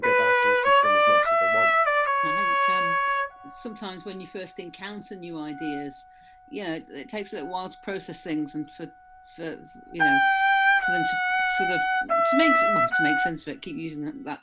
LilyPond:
\new Staff \with { instrumentName = "trumpet" } { \time 4/4 \tempo 4 = 144 b'4. cis''8 d''4 e''4~ | e''8 d''8 cis''2. | fis''1~ | fis''1~ |
fis''1~ | fis''1 | g''2 fis''2~ | fis''4 e''2 fis''4 | }